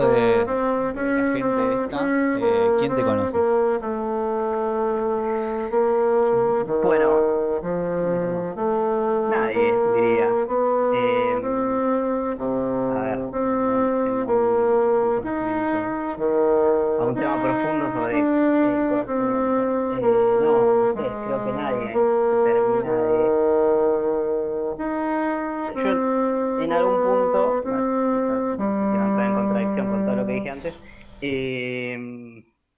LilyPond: \new Staff \with { instrumentName = "bassoon" } { \time 4/4 \tempo 4 = 63 ais8 c'8 cis'8 c'8 cis'8 ais8 c'8 ais8 | a2 ais4 dis4 | f4 a4 ais4 b4 | c'4 c4 c'4 ais4 |
dis'4 dis4 dis'4 d'4 | c'4 ais4 gis4 ais4 | dis2 dis'4 c'4 | b4 c'4 g2 | }